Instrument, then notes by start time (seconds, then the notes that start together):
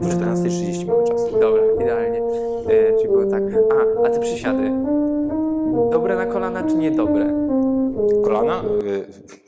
tuba
0.00 F3
0.87 A#3
1.32 A3
1.76 A#3
2.65 A3
3.07 G3
3.53 A3
3.95 A#3
4.43 C4
4.83 D4
5.29 D#4
5.72 A#3
6.60 D#4
7.04 D4
7.48 C4
7.95 G#3
8.37 A#3
8.62 G#3